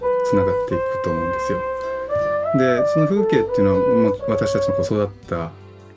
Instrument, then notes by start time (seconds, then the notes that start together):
horn
0.01 B4
0.70 C5
2.09 D5
2.44 E5
2.76 D5
3.15 A4
3.48 B4
4.19 C#5